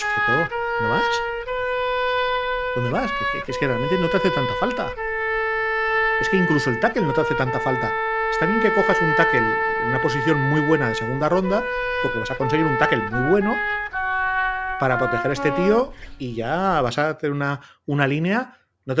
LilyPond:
\new Staff \with { instrumentName = "oboe" } { \time 4/4 \tempo 4 = 121 gis'4 ais'2 b'4~ | b'2 cis''4 b'4~ | b'2 a'2~ | a'2 ais'4 a'4~ |
a'1~ | a'2. b'4~ | b'4 a'4. fis'8 gis'4 | fis'2 f'4 cis'4 | }